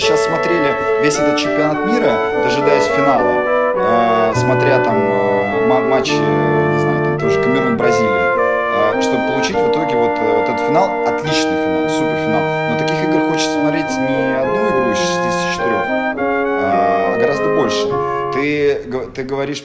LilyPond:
<<
  \new Staff \with { instrumentName = "trumpet" } { \time 4/4 \tempo 4 = 104 e''2 fis''8 e''8 fis''4~ | fis''8 e''4 d''4 cis''4 b'8~ | b'8 e''2 d''4.~ | d''8 e''4 f''4 d''4 g''8~ |
g''8 f''2. g''8~ | g''1~ | g''4 gis''2 g''4 | f''8 fis''8 dis''2 cis''4 | }
  \new Staff \with { instrumentName = "horn" } { \time 4/4 cis''2 d''4 a'4~ | a'8 b'8 cis''8 fis'8 b'4 ais'8 fis'8~ | fis'8 b'4 a'8 g'8 f'4.~ | f'8 ais'4 c''4. ais'4 |
a'8 ais'2.~ ais'8~ | ais'1 | c''2. cis''8 dis''8 | gis'4 ais'4 gis'2 | }
  \new Staff \with { instrumentName = "trombone" } { \time 4/4 a'2~ a'8 g'8 fis'8 e'8 | d'4 cis'8 d'8 e'8 fis'4 d'8~ | d'4. cis'4 a4.~ | a8 g'4 f'2 dis'8~ |
dis'8 d'2. dis'8~ | dis'1~ | dis'4 f'2~ f'8 dis'8 | cis'4. c'16 ais16 c'4 f'4 | }
  \new Staff \with { instrumentName = "tuba" } { \time 4/4 a8 b8 cis'8 a8 d'4. cis'8 | b8 gis8 ais8 b4 fis4 b,8~ | b,8 g4 a4 d4.~ | d8 g4 a4 ais4 c'8~ |
c'8 ais2. dis'8~ | dis'8 dis2 dis'4 d'8 | c'8 ais8 gis8 g8 f4 ais8 c'8 | cis'4 fis4 gis4 cis4 | }
>>